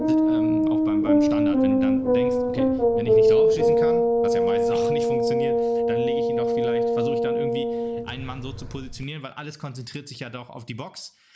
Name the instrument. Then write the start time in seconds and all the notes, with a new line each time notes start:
tuba
0.00 D#4
1.05 D4
1.53 C4
2.05 B3
2.56 C4
2.79 A#3
3.06 A3
3.58 A#3